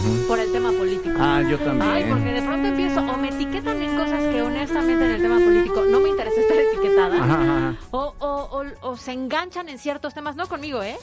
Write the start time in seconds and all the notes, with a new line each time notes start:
0.00 F#4
1.04 E4
1.58 D4
2.09 C#4
3.63 D4
4.68 E4
5.17 F4
5.67 G4
6.25 A4
6.75 G4
7.10 F4
7.23 E4